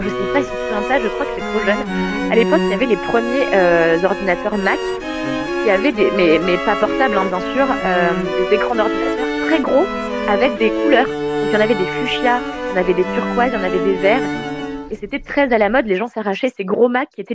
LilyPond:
<<
  \new Staff \with { instrumentName = "violin" } { \time 4/4 \tempo 4 = 129 dis''2. f''4 | fis''4 ais''4 gis''2~ | gis''4.~ gis''16 ais''4 gis''4~ gis''16~ | gis''8. dis''4 e''4 cis''4 e''16~ |
e''4.~ e''16 d''4 e''4 fis''16~ | fis''8. e''4 d''4 cis''4 fis''16~ | fis''1 | e''2 fis''2 | }
  \new Staff \with { instrumentName = "violin" } { \time 4/4 fis'4 b'2. | ais'8 b'8 cis''2.~ | cis''2~ cis''8. dis''4 cis''16~ | cis''8. c''4 cis''4 gis'4 cis''16~ |
cis''4.~ cis''16 b'4 a'4~ a'16~ | a'8. b'2 a'4~ a'16~ | a'2. b'4~ | b'4 a'2. | }
  \new Staff \with { instrumentName = "viola" } { \time 4/4 b4 fis'2 gis'4 | cis'4 fis'4 f'2~ | f'4.~ f'16 fis'4 dis'4 f'16~ | f'16 fis'8 gis'2 e'8 dis'8 cis'16~ |
cis'8. fis'2 e'4 d'16~ | d'8. b2 e'4 d'16~ | d'1~ | d'4 cis'4 d'4 cis'4 | }
  \new Staff \with { instrumentName = "cello" } { \time 4/4 b,4 b4 ais4 gis4 | fis8 gis16 fis4~ fis16 cis'2~ | cis'8. c'4 ais4 c'4 cis'16~ | cis'8. gis4 cis'4. b8 a16~ |
a16 gis8 fis4 b4 cis'4 d'16~ | d'8. gis2 a4 d16~ | d2 d'8 cis'8 b8 a8 | g4 a4 d2 | }
>>